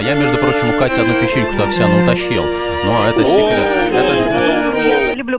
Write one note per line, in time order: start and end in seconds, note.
0.00 0.87 D4
0.00 0.88 D4
0.00 0.87 A4
0.00 0.86 F5
0.86 1.07 C4
0.86 1.30 E4
0.86 1.52 C5
0.86 1.29 G5
1.07 1.29 A#3
1.30 1.51 A3
1.30 3.46 F4
1.30 2.17 A5
1.51 1.72 G3
1.51 1.74 A#4
1.74 2.17 F3
1.74 2.17 C5
2.17 3.46 A#3
2.17 3.47 D5
2.17 3.46 A#5
3.46 3.67 D#4
3.46 4.33 D#4
3.46 3.90 A#4
3.46 3.90 G5
3.67 3.88 D4
3.89 4.30 C4
3.89 4.30 G#4
3.89 4.73 G#5
4.30 4.75 A#3
4.30 4.73 D4
4.30 5.14 A#4
4.73 5.14 D#4
4.73 5.14 G5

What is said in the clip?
я, между прочим, у Кати одну печеньку-то овсяную утащил. Но это секрет. Я люблю